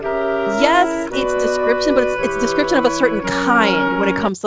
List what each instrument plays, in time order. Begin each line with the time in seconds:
0.00 bassoon C#3, clarinet G4, oboe A#4, flute E5
0.57 clarinet E4
1.09 bassoon B2, clarinet F#4, oboe B4, flute D5
2.16 bassoon E3, clarinet G4, flute C#5
2.70 clarinet E4
3.21 bassoon F#3, clarinet C#4, oboe A#4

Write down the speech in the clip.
yes, it's description, but it's it's description of a certain kind when it comes to